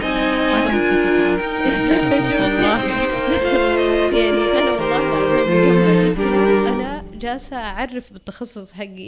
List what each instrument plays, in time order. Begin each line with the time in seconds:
0.00 cello C4, viola D#4, violin D#5 G#5
0.70 cello D4, viola F4, violin A#4
1.37 viola D#4, cello D#4, violin G5
2.39 cello D4
2.74 cello C4, violin C5
3.09 cello A#3
3.40 cello A3, viola F4, violin F5
3.77 violin D#5
4.10 cello A#3, violin A#4 D5
4.78 cello D#3, viola G4, violin C5
5.45 cello F3, viola F4, violin A4
5.80 viola D#4
6.14 cello G3, viola D4, violin G4 A#4